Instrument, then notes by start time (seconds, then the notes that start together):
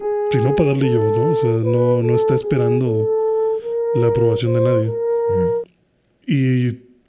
horn
0.00 G#4
0.81 A4
1.63 B4
2.01 A4
2.42 G#4
2.83 A4
3.62 A#4
4.44 C5
4.84 A#4